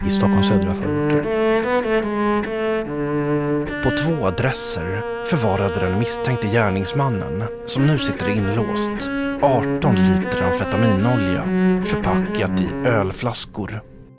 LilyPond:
\new Staff \with { instrumentName = "cello" } { \time 4/4 \tempo 4 = 147 g2 d4 a4 | b8 a8 gis4 a4 d4~ | d4 d'4 ais2~ | ais1~ |
ais2. dis'8 cis'8 | b8 ais8 gis4 cis'4 cis4 | fis4 b4 c'4 cis'4 | fis4 gis8 fis8 gis8 fis,8 cis4 | }